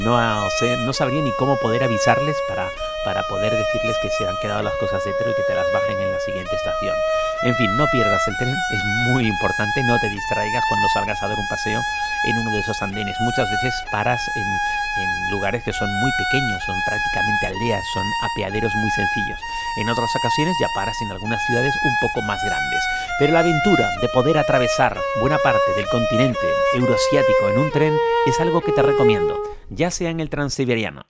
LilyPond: \new Staff \with { instrumentName = "violin" } { \time 4/4 \tempo 4 = 65 dis''4 cis''2 dis''4~ | dis''4 cis''2 dis''4 | e''4 fis''4 gis''4 a''4 | gis''2 fis''4 gis''4~ |
gis''4 fis''4 gis''4 ais''4 | gis''4 ais''2 gis''4 | fis''4 f''4 dis''4 cis''4 | dis''8 cis''8 c''4 ais'4 gis'4 | }